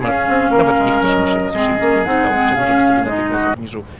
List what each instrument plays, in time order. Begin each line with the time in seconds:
0.00 bassoon C#4, clarinet C#4, oboe G#4, flute F5
0.28 bassoon C4
0.50 bassoon A#3, oboe A#4
0.78 bassoon G#3
1.01 bassoon F#3, flute D#5
1.53 bassoon G#3, clarinet C4, oboe G#4
1.77 bassoon A#3, clarinet C#4
2.04 bassoon C4, clarinet D#4, flute F#5
2.28 bassoon G#3, clarinet C4
2.54 clarinet C#4, bassoon C#4, flute F5
3.04 bassoon G#3, clarinet D#4, flute D#5
3.31 oboe F#4